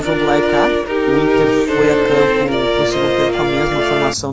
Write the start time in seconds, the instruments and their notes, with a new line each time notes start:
0.00 cello D4, viola F4, violin A#4 D5
0.85 cello D#4, viola D#4, violin G4 A#4
1.66 cello D4, violin A4 C5
2.07 cello C4
2.46 cello A#3, viola F4, violin A#4 D5
2.90 violin C5 D#5
3.32 violin D5 F5
3.72 cello A3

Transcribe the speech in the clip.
jogo lá e cá. O Inter foi a campo para o segundo tempo com a mesma formação